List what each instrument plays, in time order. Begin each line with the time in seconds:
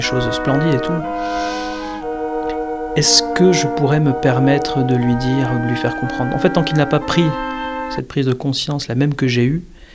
0.00 bassoon B3, clarinet D#4, oboe F#4, flute D#5
0.49 bassoon A#3
0.99 bassoon G#3, oboe B4, flute F5
1.49 flute F#5
1.79 flute G#5
2.00 bassoon D#3, oboe A#4, flute F#5
3.01 bassoon A#3, clarinet D4, flute F5
4.01 bassoon D#3, clarinet D#4, flute F#5
4.98 bassoon D#4, flute G5
6.02 bassoon C#4
6.99 bassoon C4, oboe C5, flute A5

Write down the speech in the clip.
choses splendides et tout. Est-ce que je pourrais me permettre de lui dire, de lui faire comprendre? En fait, tant qu'il n'a pas pris cette prise de conscience, la même que j'ai eue,